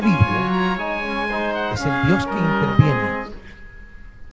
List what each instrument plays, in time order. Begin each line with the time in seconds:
0.00 cello C#4, trombone F4, oboe C#5 G#5
0.29 cello F#3
0.52 oboe A#5
0.76 cello G#3, trombone D#4, oboe G#5
1.03 trombone C#4
1.28 trombone D#4, oboe C5
1.54 oboe F#5
1.75 cello C#4, trombone C#4, oboe G#4 F5
2.25 cello G3, oboe A#4 D#5
2.78 cello G#3, trombone C4, oboe G#4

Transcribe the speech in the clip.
Biblia es el Dios que interviene